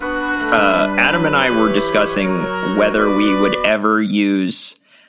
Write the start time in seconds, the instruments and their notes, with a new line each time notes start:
0.00 bassoon B3, clarinet D4, oboe F#4, flute B4
0.38 bassoon A3
0.74 bassoon G3, oboe B4
1.10 bassoon F#3
1.48 bassoon E3, clarinet G4, flute C#5
2.21 bassoon F#3, clarinet F#4, oboe A#4
2.95 bassoon B3, oboe B4, flute D5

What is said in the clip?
uh, Adam and I were discussing whether we would ever use